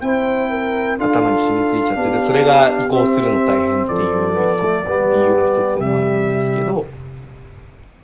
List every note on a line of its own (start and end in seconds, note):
0.00 0.98 C4
0.00 0.98 E4
0.00 0.49 C5
0.00 0.97 G5
0.49 0.97 A#4
0.97 1.95 D4
0.97 1.94 F4
0.97 1.94 A4
0.97 2.93 F5
1.94 2.90 B3
1.94 2.89 D4
1.94 3.87 G4
2.89 4.32 C4
2.89 3.87 C4
2.89 3.87 E5
3.87 4.85 F3
3.87 4.84 A4
3.87 5.79 D5
4.32 4.57 B3
4.60 4.85 A3
4.86 5.79 G3
4.86 5.81 B3
4.86 6.83 G4
5.79 6.76 C3
5.79 6.78 G3
5.79 6.76 E5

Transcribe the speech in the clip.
頭に染みついちゃっててそれが移行するの大変っていう一つ理由の一つでもあるんですけど